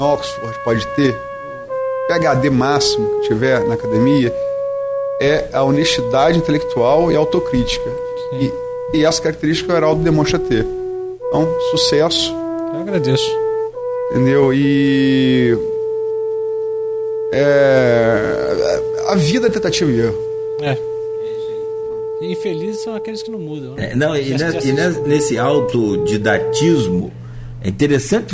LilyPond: \new Staff \with { instrumentName = "horn" } { \time 4/4 \tempo 4 = 71 cis''2 c''4 gis'4 | ais'8 b'8 cis''4. b'4.~ | b'2.~ b'16 fis'8.~ | fis'4~ fis'16 b'4 e'4 a'8.~ |
a'16 b'4 a'2~ a'8.~ | a'1~ | a'1~ | a'4 gis'8 a'8 b'8 gis'8 a'4 | }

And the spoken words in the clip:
Oxford, pode ter, o PHD máximo que tiver na academia, é a honestidade intelectual e a autocrítica. E, e essa característica o Heraldo demonstra ter. Então, sucesso. Eu agradeço. Entendeu? E. É, a vida é tentativa e erro. É. Infelizes são aqueles que não mudam. Né? É, não, e, e nesse autodidatismo, é interessante